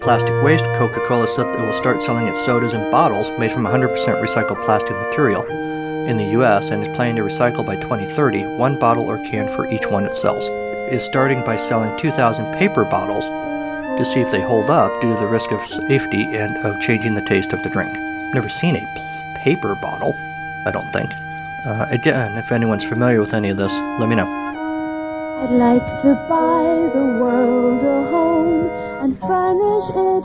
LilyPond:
<<
  \new Staff \with { instrumentName = "trumpet" } { \time 4/4 \tempo 4 = 66 d''4. dis''8 f''4 g''4 | f''4 d''4 g''2~ | g''2.~ g''16 f''8.~ | f''4~ f''16 g''2 a''8.~ |
a''16 ais''4 g''2~ g''8.~ | g''1~ | g''2 gis''4 fis''4~ | fis''2 f''2 | }
  \new Staff \with { instrumentName = "horn" } { \time 4/4 f'4 ais'2. | c''4 ais'2.~ | ais'2~ ais'16 c''4.~ c''16~ | c''16 ais'2. c''8.~ |
c''16 d''4 ais'2~ ais'8.~ | ais'1~ | ais'1~ | ais'4 b'2. | }
  \new Staff \with { instrumentName = "trombone" } { \time 4/4 ais4 f'2 dis'4 | c'4 f'4 dis'2~ | dis'1~ | dis'16 d'4 dis'2~ dis'8.~ |
dis'16 f'4 dis'2~ dis'8.~ | dis'1~ | dis'2 f'4 dis'4~ | dis'1 | }
  \new Staff \with { instrumentName = "tuba" } { \time 4/4 ais,4 ais8 c'8 d'4 dis'4 | a4 ais4 dis2~ | dis4 dis'8. d'8 c'8 ais8 gis8.~ | gis16 ais4 dis4 dis'8 d'8 c'8.~ |
c'16 ais4 dis'2~ dis'8.~ | dis'16 dis2.~ dis8.~ | dis4 dis'4 d'4 dis'4 | cis'4 b8 ais8 gis2 | }
>>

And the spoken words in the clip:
plastic waste, Coca Cola said it will start selling its sodas in bottles made from 100% recycled plastic material in the US and is planning to recycle by 2030 one bottle or can for each one it sells. It is starting by selling 2,000 paper bottles to see if they hold up due to the risk of safety and of changing the taste of the drink. Never seen a paper bottle, I don't think. Uh, again, if anyone's familiar with any of this, let me know. I'd like to buy the world a home and furnish it